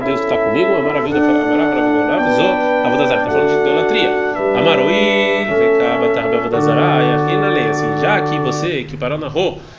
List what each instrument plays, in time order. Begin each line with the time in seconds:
0.00 tuba C#4, trombone E4, horn A4, trumpet E5
1.10 trombone D4, tuba D4, trumpet F#5
2.17 tuba B3, horn B4, trumpet G5
3.26 tuba A3, horn F#4, trumpet F#5
4.35 tuba G3, horn B4, trumpet E5
5.45 tuba A3, trombone C#4, horn A4
6.52 tuba D3, trombone F#4, trumpet D5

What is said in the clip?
Deus que está comigo? Amaravilda, Amaravilda, Zo, Avodazar. Está falando de idolatria. Amaroil, Vekabatar na lei. Assim, já que você, que parou na Ro,